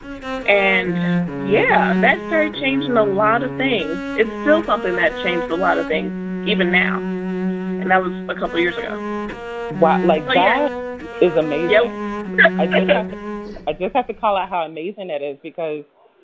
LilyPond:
\new Staff \with { instrumentName = "cello" } { \time 4/4 \tempo 4 = 142 cis'8 c'8 ais4 f4 cis4 | fis4 gis4 cis2~ | cis4 cis'4 gis4 ais4 | b4 cis'4 fis2~ |
fis1 | b8 ais8 gis4 ais4 fis4 | b2 ais4 b4 | gis4 fis2 gis4 | }